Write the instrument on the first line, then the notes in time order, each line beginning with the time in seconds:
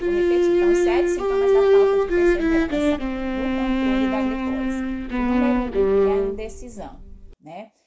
viola
0.00 F4
1.18 G4
2.09 F4
2.39 E4
2.70 D4
2.99 C4
5.10 B3
5.73 G3